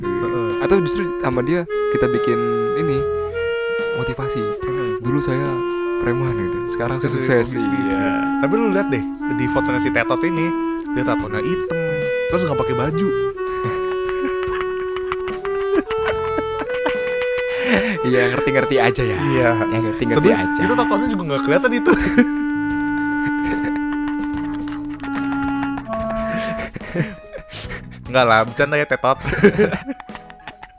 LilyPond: \new Staff \with { instrumentName = "clarinet" } { \time 4/4 \tempo 4 = 72 f'2 gis'2 | ais'4 gis'8 fis'8 f'2~ | f'4 cis'2 d'4 | e'4 d'8 fis'8 b'4 a'8 g'8 |
fis'2~ fis'8 g'8 a'4 | b'4. a'16 g'16 a'8 g'16 fis'16 e'4 | d'4. cis'8 d'2~ | d'2 cis'4 a4 | }